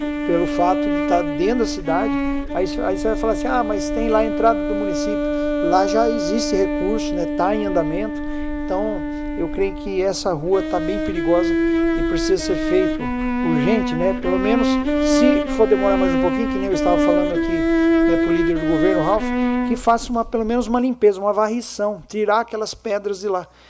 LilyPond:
\new Staff \with { instrumentName = "viola" } { \time 4/4 \tempo 4 = 97 d'2. cis'4 | d'1~ | d'1~ | d'1~ |
d'4 dis'4 e'2 | dis'4 b2 c'4 | d'4 c'2 d'4 | e'2 dis'4 b4 | }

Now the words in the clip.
pelo fato de estar dentro da cidade. Aí, aí você vai falar assim, ah, mas tem lá a entrada do município. Lá já existe recurso, está né, tá em andamento. Então, eu creio que essa rua está bem perigosa e precisa ser feito urgente, né? Pelo menos, se for demorar mais um pouquinho, que nem eu estava falando aqui né, para o líder do governo, Ralph, que faça uma, pelo menos uma limpeza, uma varrição, tirar aquelas pedras de lá